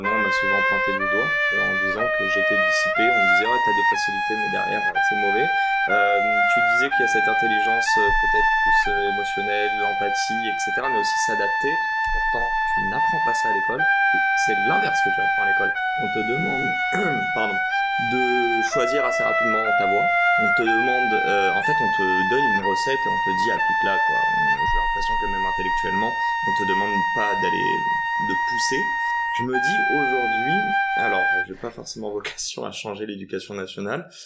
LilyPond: \new Staff \with { instrumentName = "trumpet" } { \time 4/4 \tempo 4 = 61 c''4 d''4 dis''4 f''8 ais''8 | gis''4 g''4 f''4 g''4 | a''4 g''2 a''4~ | a''2 g''2 |
fis''2 g''4 e''4 | f''4 g''4 a''4 ais''4 | a''4 ais''2.~ | ais''2 g''2 | }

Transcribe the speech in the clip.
moi, on m'a souvent pointé du doigt euh, en disant que j'étais dissipé. On disait, oh, t'as des facilités, mais derrière, euh, c'est mauvais. tu disais qu'il y a cette intelligence peut-être plus émotionnelle, l'empathie, etc., mais aussi s'adapter. Pourtant, tu n'apprends pas ça à l'école. C'est l'inverse que tu apprends à l'école. On te demande, pardon, de choisir assez rapidement ta voie. On te demande, en fait, on te donne une recette et on te dit applique-la, quoi. J'ai l'impression que même intellectuellement, on te demande pas d'aller de pousser, je me dis aujourd'hui, alors j'ai pas forcément vocation à changer l'éducation nationale,